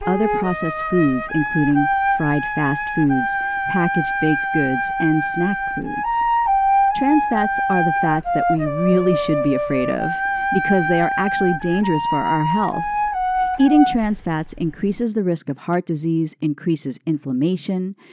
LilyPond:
\new Staff \with { instrumentName = "flute" } { \time 4/4 \tempo 4 = 137 gis'4 dis''2 gis''4 | g''4 gis''2 g''4~ | g''1~ | g''4~ g''16 gis''8 ais''4 g''4 gis''16~ |
gis''8. g''2 f''8. dis''16 d''16~ | d''2~ d''8. g''4~ g''16~ | g''2~ g''8 gis''8 ais''4~ | ais''4 gis''4 fis''4 gis''16 fis''8. | }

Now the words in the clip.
other processed foods, including fried fast foods, packaged baked goods, and snack foods. Trans fats are the fats that we really should be afraid of because they are actually dangerous for our health. Eating trans fats increases the risk of heart disease, increases inflammation,